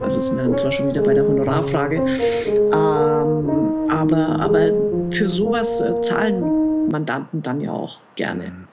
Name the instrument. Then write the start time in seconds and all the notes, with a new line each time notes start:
tuba
0.00 C4
0.51 C#4
0.96 G#3
1.46 C#3
1.95 C4
2.19 A#3
2.46 G#3
2.94 A#3
3.47 D#4
3.92 D#3
4.43 G#3
4.91 F3
5.43 A#3
6.41 D#4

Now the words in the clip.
Also sind wir dann zwar schon wieder bei der Honorarfrage, ähm, aber, aber für sowas äh, zahlen Mandanten dann ja auch gerne, mhm.